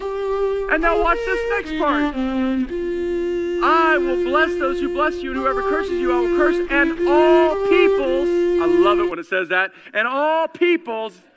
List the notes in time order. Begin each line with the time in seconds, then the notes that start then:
0.00 G4
0.81 G#4
1.09 A#4
1.63 D#4
1.86 D4
2.13 C4
2.69 F4
5.34 G4
5.87 F4
6.70 E4
6.98 F4
7.50 G4
8.04 F4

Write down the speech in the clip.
And now, watch this next part. I will bless those who bless you, and whoever curses you, I will curse, and all peoples, I love it when it says that, and all peoples